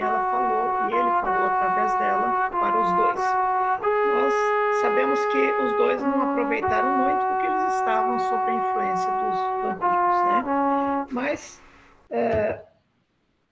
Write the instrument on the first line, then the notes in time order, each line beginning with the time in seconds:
trombone
0.00 F#4
0.92 F4
1.25 F#4
2.51 F4
3.15 F#4
3.82 G#4
5.99 C#4
6.61 F#4
9.80 F4
10.44 C#4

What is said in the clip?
ela falou, e ele falou através dela para os dois. Nós sabemos que os dois não aproveitaram muito porque eles estavam sob a influência dos vampiros, né? Mas, é,